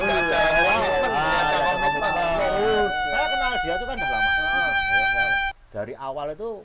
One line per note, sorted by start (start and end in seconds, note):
0.00 0.79 G#5
0.80 2.38 A5
2.40 3.97 F#5
3.97 5.52 G5